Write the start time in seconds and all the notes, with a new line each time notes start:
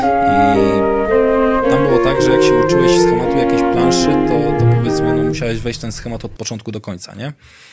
0.00 C#4 G#4 F5
0.52 G3 A#4 D#5
1.06 A3 C4 C5
1.61 A#3 C#4 C#5
1.88 F4 A#4
2.14 D#3 F#4 C5
2.66 F3 F4 A4
2.96 A#4
3.22 A#3 C#4 F4
3.73 F3 C4 G#4
4.02 D#3
4.29 D3 A#3
4.57 A#2
4.81 D#3 D#4 G4